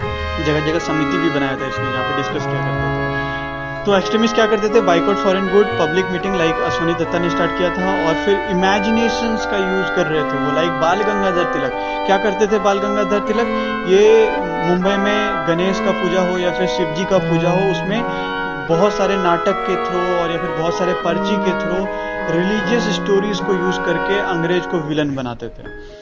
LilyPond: <<
  \new Staff \with { instrumentName = "oboe" } { \time 4/4 \tempo 4 = 77 dis''4 e''4 dis''4 cis''4~ | cis''4 dis''4 e''4 fis''4 | d''4 e''4 fis''4 g''4 | f''4 e''4 d''4 g''4 |
e''4 fis''4 g''8 fis''8 e''4 | fis''2 gis''4 fis''4 | e''2 dis''4. cis''8 | b'2 ais'2 | }
  \new Staff \with { instrumentName = "oboe" } { \time 4/4 c''4 cis''4 c''4 gis'4~ | gis'4 c''4 cis''2 | b'4 a'2 g'4~ | g'1~ |
g'4 c''4 b'8 a'8 g'4 | c''4 b'2 ais'4 | b'4 cis''4. b'8 ais'4 | gis'2 fis'2 | }
  \new Staff \with { instrumentName = "trombone" } { \time 4/4 gis'2~ gis'8 fis'8 e'4~ | e'4 gis'2 fis'4~ | fis'4 e'4 d'2~ | d'4 c'4 d'8 c'8 d'4 |
c'2 d'4 e'4~ | e'4 dis'4 e'8 dis'8 cis'4 | gis'4 fis'4. gis'8 dis'4~ | dis'4 cis'2. | }
  \new Staff \with { instrumentName = "double bass" } { \time 4/4 gis4 cis'4 gis4 cis4~ | cis4 gis4 cis'4 ais4 | b4 cis'4 d'4 b4~ | b4 c'4 b2 |
c'4 a4 b4 c'4 | a4 b4 e4 fis4 | gis4 ais4 b4 g4 | gis8 fis8 f4 fis2 | }
>>